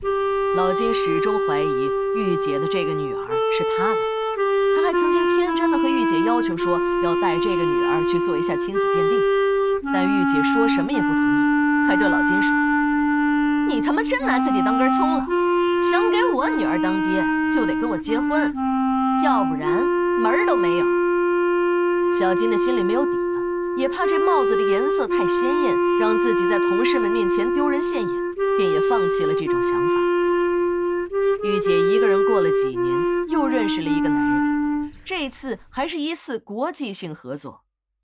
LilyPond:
\new Staff \with { instrumentName = "clarinet" } { \time 4/4 \tempo 4 = 55 g'2. a'4 | g'8 f'8 e'4 f'2 | g'4 cis'4 d'2~ | d'4 c'4 f'4 dis'4~ |
dis'8 d'8 c'4 f'2~ | f'2 g'4 f'4~ | f'2 g'4 f'4~ | f'8 g'16 gis'16 g'4 f'8 dis'8 d'4 | }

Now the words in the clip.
老金始终怀疑玉姐的这个女儿是他的，他还曾经天真的和玉姐要求说要带这个女儿去做一下亲子鉴定，但玉姐说什么也不同意，还对老金说：“你他妈真拿自己当根葱了，想给我女儿当爹就得跟我结婚，要不然门儿都没有。”小金的心里没有底啊，也怕这帽子的颜色太鲜艳，让自己在同事们面前丢人现眼，便也放弃了这种想法。玉姐一个人过了几年，又认识了一个男人，这次还是一次国际性合作。